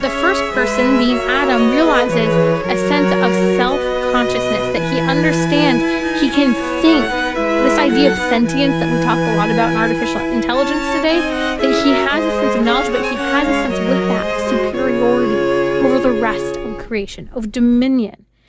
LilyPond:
<<
  \new Staff \with { instrumentName = "violin" } { \time 4/4 \tempo 4 = 114 e''2. dis''4 | cis''2. dis''4~ | dis''4 gis''2.~ | gis''4 fis''4 e''4 fis''4 |
gis''1 | a''4 gis''8 fis''8 e''4 dis''4 | f''8 fis''16 gis''16 fis''8 f''8 dis''2 | cis''1 | }
  \new Staff \with { instrumentName = "violin" } { \time 4/4 cis''4 b'4 cis''4. b'8~ | b'4 ais'2 b'4~ | b'1 | cis''4. b'4. a'8 b'8~ |
b'1 | cis''4 dis''4 gis'8 ais'8 c''4 | cis''2. c''4 | gis'1 | }
  \new Staff \with { instrumentName = "viola" } { \time 4/4 gis'2 fis'4. gis'16 a'16 | gis'4 fis'2.~ | fis'4 e'2.~ | e'4. dis'8 e'4. dis'8 |
e'1~ | e'4 dis'4 e'8 fis'8 gis'4~ | gis'4 cis'4 ais'4 gis'8 fis'8 | f'1 | }
  \new Staff \with { instrumentName = "cello" } { \time 4/4 cis'4 gis4 ais4 b4 | e4 fis2 b4 | b,4 e2 e'8 dis'8 | cis'8 b8 a8 b8 gis4 fis8 b8 |
e2. e'4 | cis'4 c'4 cis'4 gis4 | cis'8 c'8 ais8 gis8 fis4 gis4 | cis1 | }
>>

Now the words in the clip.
the first person, being Adam, realizes a sense of self consciousness, that he understands he can think. This idea of sentience that we talk a lot about in artificial intelligence today, that he has a sense of knowledge, but he has a sense with that of superiority over the rest of creation, of dominion.